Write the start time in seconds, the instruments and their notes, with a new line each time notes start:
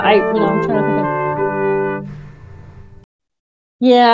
0.00 tuba F#3, trombone A3, horn A4, trumpet D5
0.35 tuba E3, horn G4, trumpet C5
0.68 tuba D3, trombone D4, trumpet B4
1.02 horn F#4, trumpet C5
1.36 tuba G3, horn G4, trumpet B4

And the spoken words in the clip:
I, you know, I'm trying to think of. Yeah,